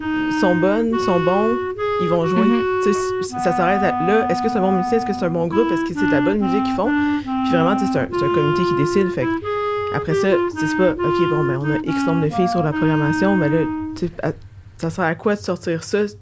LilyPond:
\new Staff \with { instrumentName = "clarinet" } { \time 4/4 \tempo 4 = 137 dis'2 fis'2 | gis'4 fis'2~ fis'8 b8~ | b1~ | b8 e'4 d'4 c'4 d'8~ |
d'8 c'2 f'4.~ | f'4 e'8 gis'4. g'8 f'8 | dis'4 f'4. dis'8 cis'4 | ais4 dis'2. | }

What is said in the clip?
sont bonnes, sont bons, ils vont jouer. Tu sais, c- ça s'arrête là. Est-ce que c'est un bon musicien? Est-ce que c'est un bon groupe? Est-ce que c'est de la bonne musique qu'ils font? Puis vraiment, c'est un, un comité qui décide. Fait que après ça, c'est c'est pas, OK, bon, ben, on a X nombre de filles sur la programmation, mais là, tu sais, à- ça sert à quoi de sortir ça?